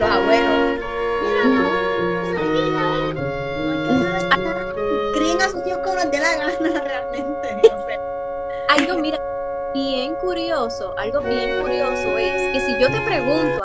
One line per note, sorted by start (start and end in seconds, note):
0.00 1.19 A#3
0.00 0.76 C#4
0.00 0.79 F4
0.00 0.79 A#4
0.76 2.34 F4
0.76 2.77 A#4
0.76 2.35 C#5
1.19 1.56 G#3
1.56 1.96 F#3
1.98 2.36 F3
2.35 3.15 D#3
2.35 3.13 F#4
2.35 3.14 D#5
2.77 3.15 C5
3.13 3.55 C#3
3.13 11.22 G#4
3.13 5.12 C#5
3.13 4.73 F5
3.55 3.94 D#3
3.95 4.34 F3
4.35 4.74 F#3
4.74 5.53 G#3
4.74 5.53 D#5
5.12 5.52 C5
5.52 11.24 C#4
5.52 13.22 C#5
5.52 11.24 F5
11.23 11.63 A#3
11.23 12.81 F#4
11.23 11.64 F#5
11.65 12.04 B3
11.65 13.60 G#5
12.04 12.83 C#4
12.83 13.60 C#3
12.83 13.60 F4
13.23 13.60 B4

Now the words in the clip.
los abuelos, mira, Ujú. no se le quita, ¿ves? No hay que dejar de. Críen a sus hijos como les dé la gana realmente. O sea, Algo, mira, bien curioso, algo bien curioso es que si yo te pregunto